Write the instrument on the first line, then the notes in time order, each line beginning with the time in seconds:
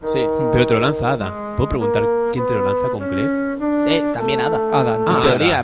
bassoon
0.02 D#3
1.19 G#3
1.79 A#3
2.35 B3
2.98 C#4
3.59 D4
4.17 A3